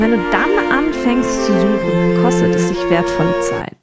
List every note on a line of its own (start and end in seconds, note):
0.00 0.87 A#3
0.00 0.89 D4
0.00 1.35 F4
0.00 0.91 A#4
0.90 1.81 A3
0.90 1.82 C4
0.90 2.74 C5
1.35 1.80 G4
1.82 2.72 F3
1.82 3.62 F4
1.82 2.72 A4
2.72 3.62 A#3
2.72 3.62 A#4
2.72 3.62 C#5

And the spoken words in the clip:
wenn du dann anfängst zu suchen, dann kostet es sich wertvolle Zeit.